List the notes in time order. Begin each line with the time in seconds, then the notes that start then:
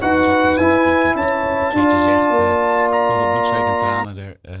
0.00 D#4 F#4 B4 F#5
0.57 E4 G#5
1.14 C#4 C#5 A5
1.72 D4 F4 D5
2.30 A#3
2.91 A#5